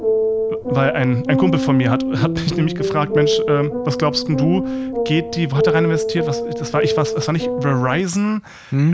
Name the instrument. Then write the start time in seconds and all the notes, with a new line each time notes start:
tuba
0.00 A3
0.64 B3
1.25 C4
2.17 E3
2.49 F3
2.77 G3
3.09 A3
3.70 B3
4.32 C4
4.93 A#3
5.55 A3
6.16 A#3
6.72 A3
7.39 B3